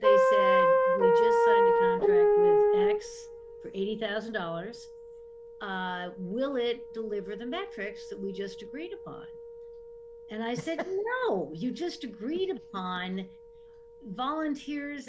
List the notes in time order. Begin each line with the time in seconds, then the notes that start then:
0.02 C5
1.00 A#4
2.02 G#4
3.00 A#4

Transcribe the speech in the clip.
they said, We just signed a contract with X for $80,000. Uh, will it deliver the metrics that we just agreed upon? And I said, No, you just agreed upon volunteers